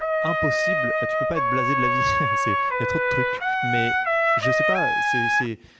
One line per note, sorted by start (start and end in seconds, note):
0.00 1.34 D#5
1.34 2.70 C#5
2.70 3.38 B4
3.40 4.05 F#5
4.05 4.39 E5
4.41 4.74 D#5
4.74 5.42 G#5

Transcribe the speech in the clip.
impossible. Tu peux pas être blasé de la vie. c'est il y a trop de trucs. Mais je sais pas. C'est c'est